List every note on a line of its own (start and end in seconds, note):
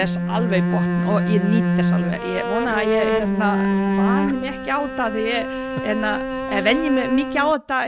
0.00 2.14 F3
2.15 2.68 A#3
2.70 3.22 A3
3.22 4.30 G3
4.30 7.51 C4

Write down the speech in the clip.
þess alveg botn og ég nýtt þess alveg. Ég vona að ég hérna, vani mig ekki á þetta því ég hérna, venji mig mikið á þetta